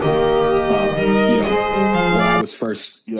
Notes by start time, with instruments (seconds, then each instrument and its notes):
0.00 double bass D#3, saxophone A#3, viola G4, violin D#5
0.95 double bass G3, saxophone D#4, viola A#4
1.46 double bass G#3, saxophone G#4, viola C5
1.71 double bass G3
1.93 double bass F3, violin F5
2.19 viola D5